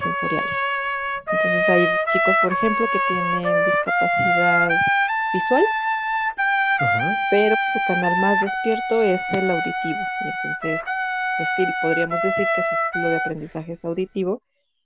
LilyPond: \new Staff \with { instrumentName = "trumpet" } { \time 4/4 \tempo 4 = 144 cis''2. dis''4~ | dis''4 e''4 cis''2~ | cis''16 d''4 f''2 g''8.~ | g''16 a''2. g''8.~ |
g''16 f''8 g''2~ g''8 a''8.~ | a''16 fis''2.~ fis''8.~ | fis''4. e''8 fis''2~ | fis''4 e''2 fis''4 | }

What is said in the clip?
sensoriales. Entonces hay chicos, por ejemplo, que tienen discapacidad visual Ajá. pero su canal más despierto es el auditivo. Y entonces su estilo, podríamos decir que su estilo de aprendizaje es auditivo